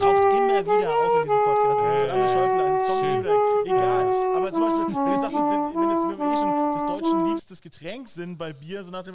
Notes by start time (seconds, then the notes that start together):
0.00 G4
0.65 G#4
0.84 A#4
1.25 G#4
2.09 F#4
3.23 G#4
3.64 F#4
4.49 E4
4.90 C#4
5.30 D4
5.71 E4
6.15 D4
6.98 E4